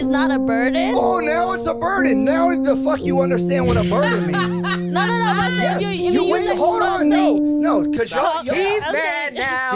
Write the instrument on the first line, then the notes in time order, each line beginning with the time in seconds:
tuba
0.00 C4
0.97 A#3
1.96 C4
3.02 F3
5.97 F4
6.97 D4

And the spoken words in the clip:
is not a burden. Oh, now it's a burden. Now the fuck you understand what a burden means. No, no, no. But I'm saying yes. if you, if you, wait, use it, hold on. No, no, because y'all, y'all, He's mad now.